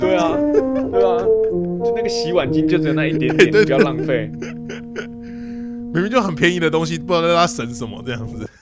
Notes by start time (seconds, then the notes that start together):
0.00 D#4
0.32 D4
0.57 C4
0.92 A#3
1.22 A3
1.50 F3
1.79 A#3
2.45 D#3
4.22 A#3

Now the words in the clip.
对，啊，对啊，就那个洗碗巾就只有那一点点， 对对你不要浪费。明明就很便宜的东西，不知道在他省什么这样子。